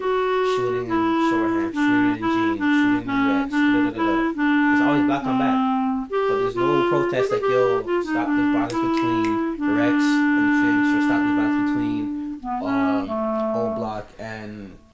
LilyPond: \new Staff \with { instrumentName = "clarinet" } { \time 4/4 \tempo 4 = 138 fis'2 e'2 | d'4 e'4 d'4 cis'4 | d'4 e'4 d'2 | c'2 g'4 f'4~ |
f'8 g'16 gis'16 g'4 f'8 dis'8 d'4 | e'2 d'2~ | d'1~ | d'8 b8 cis'4 a2 | }